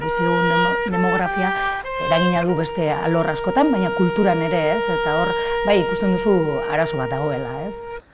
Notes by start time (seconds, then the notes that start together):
0.00 A#4
0.91 A4
1.23 G4
1.83 C5
2.47 A#4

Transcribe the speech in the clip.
bizi dugun demografia eragina du beste alor askotan, baina kulturan ere, ez? Eta hor bai ikusten duzu arazo bat dagoela, ez?